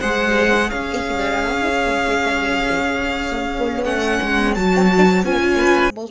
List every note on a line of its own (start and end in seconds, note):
0.00 0.71 G#3
0.00 3.83 G#4
0.00 0.70 C5
0.00 0.69 F#5
0.69 3.84 C#4
0.69 5.57 C#5
0.69 3.83 F5
3.83 4.19 A3
3.83 4.53 C#4
3.83 4.54 F#5
4.22 4.56 G#3
4.54 5.23 F#3
4.54 5.25 F#4
4.54 5.24 A5
5.23 5.90 C#4
5.23 5.90 F4
5.23 5.90 G#5
5.57 5.90 B4